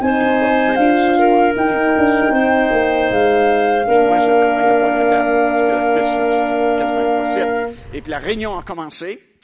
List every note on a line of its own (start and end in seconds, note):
0.00 0.77 C4
0.00 0.77 D#4
0.00 1.18 C5
0.00 0.75 G#5
0.75 1.54 D4
0.75 1.55 F4
0.75 1.52 F5
1.18 2.32 A#4
1.55 3.85 D#4
1.55 1.94 D#4
1.55 3.10 G5
1.97 2.31 D4
2.31 2.69 C4
2.31 3.86 C5
2.71 3.09 A#3
3.10 3.87 G#3
3.10 7.72 F5
3.85 7.72 A#3
3.85 7.69 D4
3.85 7.71 A#4